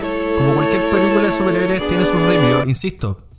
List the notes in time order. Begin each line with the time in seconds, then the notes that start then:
0.00 A3 E4 A4 C#5
1.77 B3 D4 G#4 D5